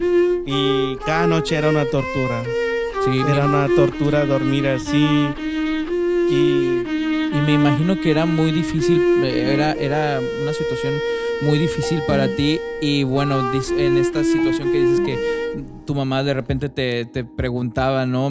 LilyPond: \new Staff \with { instrumentName = "viola" } { \time 4/4 \tempo 4 = 123 f'4 g'4 gis'4 ais'4 | c''4 ais'4 g'8 gis'8 g'8 f'8 | dis'2 d'4 dis'4 | f'2 dis'4 d'4 |
dis'2 f'4 dis'4 | ais'1~ | ais'2. g'4 | f'4 e'4 f'4 ais'4 | }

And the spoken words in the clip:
Y cada noche era una tortura. Sí, Era mi- una tortura dormir así. Y y me imagino que era muy difícil, eh, era, era una situación muy difícil para ti. Y bueno, en esta situación que dices que tu mamá de repente te, te preguntaba, ¿no?